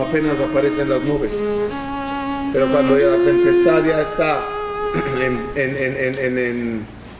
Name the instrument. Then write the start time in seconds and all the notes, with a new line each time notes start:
viola
0.01 D#4
1.28 G#3
1.69 C#4
2.56 C4
2.99 F4
3.86 G#4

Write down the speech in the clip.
apenas aparecen las nubes. Pero cuando ya la tempestad ya está en,